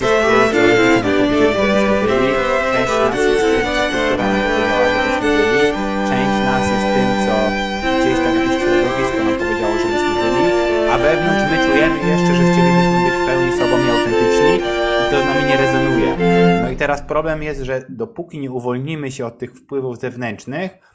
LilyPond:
<<
  \new Staff \with { instrumentName = "violin" } { \time 4/4 \tempo 4 = 115 e''4 f''4 d''2 | e''2 fis''2 | g''2 fis''4 g''4~ | g''1~ |
g''2 a''2~ | a''4 g''2 a''4~ | a''2 ais''4 a''4 | g''2. f''4 | }
  \new Staff \with { instrumentName = "violin" } { \time 4/4 c''8 b'8 a'4 g'8 a'8 b'4 | c''4. b'8 a'4 d''8 c''8 | b'2 a'4 b'4~ | b'2. c''4~ |
c''2. d''4~ | d''2 c''2~ | c''2 d''4 a'4 | d''4 c''4. ais'8 a'4 | }
  \new Staff \with { instrumentName = "viola" } { \time 4/4 a'8 g'8 f'8 e'8 d'4 g'4~ | g'4~ g'16 a'16 g'8 fis'8 e'8 d'4~ | d'1~ | d'2. e'4~ |
e'8 f'8 g'8 e'8 f'2~ | f'2 e'4 f'4~ | f'1~ | f'2 e'4 c'4 | }
  \new Staff \with { instrumentName = "cello" } { \time 4/4 a4 d'8 c'8 b8 a8 g4 | c'8 b8 c'8 a8 d'8 c'8 b8 a8 | g8 a8 b8 c'8 d'4 g4~ | g2. c'8 b8 |
c'8 d'8 e'8 c'8 f'8 e'8 d'8 c'8 | ais8 a8 ais8 g8 c'4 f4~ | f4 f'4 d'4 c'4 | ais4 c'4 c4 f4 | }
>>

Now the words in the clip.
jest tym, co rodzice nam powiedzieli, żebyśmy byli, część nas jest tym, co kultura nam powiedziała, żebyśmy byli, część nas jest tym, co gdzieś tam jakieś środowisko nam powiedziało, żebyśmy byli, a wewnątrz my czujemy jeszcze, że chcielibyśmy być w pełni sobą i autentyczni i to z nami nie rezonuje. No i teraz problem jest, że dopóki nie uwolnimy się od tych wpływów zewnętrznych,